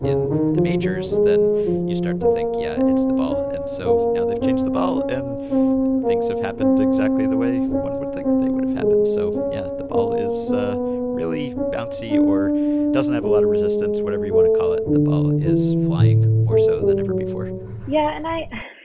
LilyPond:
\new Staff \with { instrumentName = "tuba" } { \time 4/4 \tempo 4 = 109 cis8 dis8 f8 fis8 gis4 f4 | ais4 c'4 cis'4 ais4 | c'4 cis'4 c'4 ais4 | c'2 cis'4 c'4 |
gis4 cis'4 ais4 b4~ | b4 cis'4 d'2 | gis2 a4 d4 | e4 a,4 a8 g8 fis4 | }